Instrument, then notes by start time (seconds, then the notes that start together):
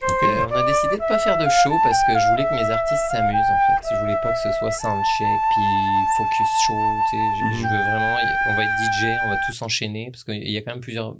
flute
0.01 C5
0.49 D5
0.99 E5
1.44 F5
1.70 A5
1.91 G5
2.14 F5
2.37 E5
3.08 F5
3.32 G5
3.83 E5
4.78 A5
7.62 G5